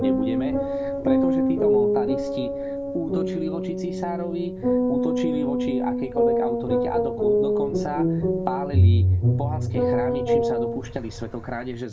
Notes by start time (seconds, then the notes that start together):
0.00 C4
0.52 C#4
1.05 C4
1.57 G#3
2.06 C#4
3.09 F#3
4.62 B3
6.15 A#3
6.69 B3
6.92 A#3
7.18 G#3
7.72 F#3
7.95 E3
8.21 F#3
8.72 F#2
9.22 B2
9.75 B3
10.26 A#3